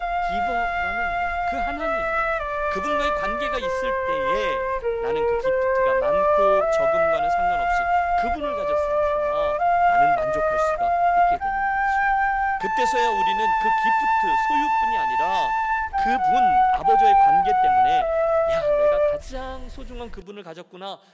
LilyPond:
\new Staff \with { instrumentName = "flute" } { \time 4/4 \tempo 4 = 100 f''2. e''4 | d''2 c''2 | ais'4 c''4 d''4 e''4 | f''2 d''2 |
f''4 dis''4 f''4 g''4~ | g''4 a''2.~ | a''2~ a''8 g''8 fis''4 | g''4 fis''4 e''4 d''4 | }